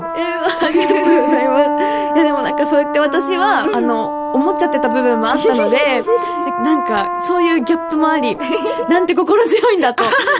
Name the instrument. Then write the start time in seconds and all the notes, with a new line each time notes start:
trombone
0.00 E4
0.73 D4
3.01 C#4
3.78 D4
6.06 F4
7.58 E4
7.96 D4
8.37 E4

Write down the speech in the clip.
えーありがとうございます。いやでもなんかそうやって私は、あの思っちゃってた部分もあったのでなんかそういうギャップもありなんて心強いんだと。